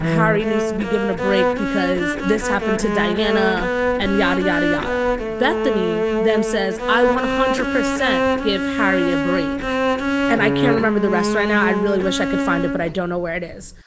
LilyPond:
\new Staff \with { instrumentName = "cello" } { \time 4/4 \tempo 4 = 150 e4 a4 ais4 b4 | cis'4 d'8 cis'8 b8 a8 gis4 | a4 b4 cis'4 d'4 | b4 a2.~ |
a4 b4 c'4 cis'4 | c'4 cis'2. | c'4 cis'4 cis4 gis4~ | gis2 cis'2 | }